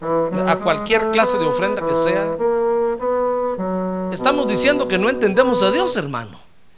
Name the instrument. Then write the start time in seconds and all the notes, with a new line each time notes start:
bassoon
0.01 E3
0.30 F#3
0.59 G#3
0.89 A3
1.18 B3
1.78 E3
2.38 A#3
2.98 B3
3.57 F#3
4.16 B2
5.33 B3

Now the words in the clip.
a cualquier clase de ofrenda que sea, estamos diciendo que no entendemos a Dios, hermano